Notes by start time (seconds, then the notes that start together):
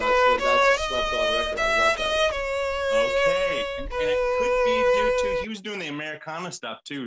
0.00 B4
0.39 C#5
0.77 D#5
1.57 E5
1.97 D#5
2.31 C#5
3.91 B4